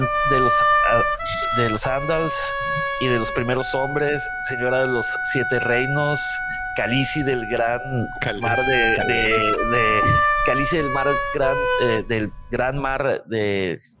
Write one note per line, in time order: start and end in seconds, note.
0.00 1.18 D5
1.18 1.78 E5
1.82 3.58 C#5
3.58 8.38 F#5
8.41 8.98 G5
8.98 9.28 F#5
9.30 9.56 E5
9.56 10.76 D5
10.76 11.36 C#5
11.41 12.01 B4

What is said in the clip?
de los, ah, de los Andals y de los primeros hombres, señora de los siete reinos, Calici del gran mar de, de, Khaleesi. de Calici del mar gran eh, del gran mar de